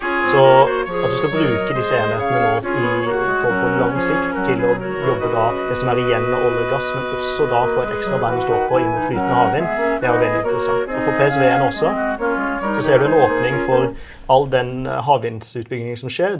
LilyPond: <<
  \new Staff \with { instrumentName = "flute" } { \time 4/4 \tempo 4 = 138 cis''2. dis''4~ | dis''4 f''4 cis''2 | ais'4 cis''4 ais'8 b'8 cis''4 | dis''1~ |
dis''2. fis''4 | gis''4 fis''4 e''4 dis''4 | cis''4 dis''4 f''4 dis''4 | cis''2 c''4 ais'8 c''16 cis''16 | }
  \new Staff \with { instrumentName = "oboe" } { \time 4/4 gis'4 ais'8 c''8 cis''2 | c''4 cis''4 gis'4 fis'4~ | fis'4 gis'4 fis'8 gis'8 ais'4 | b'1~ |
b'1~ | b'4 ais'4 gis'4 fis'8 gis'8 | ais'4 gis'2~ gis'8 fis'8 | f'4 ais'8 g'8 gis'2 | }
  \new Staff \with { instrumentName = "clarinet" } { \time 4/4 f'4. fis'8 gis'4 ais'4 | gis'2 f'4 fis'4 | cis'2. fis'4~ | fis'1~ |
fis'2 gis'4 fis'4 | e'8 dis'8 cis'4 b8 cis'8 dis'8. e'16 | fis'4 dis'4 cis'4 c'4 | cis'4 dis'2 f'8 cis'8 | }
  \new Staff \with { instrumentName = "bassoon" } { \time 4/4 cis'8 c'8 ais4 f4 fis4 | gis4 cis4 cis'8 b8 ais8 gis8 | fis4 f4 fis4. e8 | dis8 cis8 b,2.~ |
b,4 b8 ais8 gis8 fis8 e8 dis8 | e4 fis4 gis8 ais8 b4 | ais4 c'4 cis'4 gis4 | ais8 gis8 g8 dis8 gis8 ais8 cis'8 ais8 | }
>>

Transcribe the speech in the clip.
Så at du skal bruke disse enhetene nå i, på, på, lang sikt til å jobbe da det som er igjen av olje og gass, men også da få et ekstra bein å stå på inn mot flytende havvind, det er jo veldig interessant. Og For PSV-en også så ser du en åpning for all den eh, havvindsutbyggingen som skjer.